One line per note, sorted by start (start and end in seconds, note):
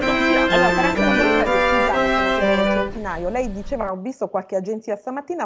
0.00 0.48 C4
0.00 0.47 E4
0.00 0.95 C5
0.00 0.48 G5
0.47 0.94 F3
0.47 0.71 F4
0.47 0.96 A5
0.72 0.95 E4
0.94 1.18 G3
0.94 1.46 D4
0.94 1.22 B4
0.94 1.43 G5
1.21 1.43 A3
1.21 1.44 C5
1.43 1.91 B3
1.43 2.89 G4
1.43 1.91 D5
1.43 1.92 F5
1.91 2.40 C4
1.91 2.62 C5
1.91 2.40 E5
2.40 2.88 G3
2.40 2.87 D5
2.64 2.88 B4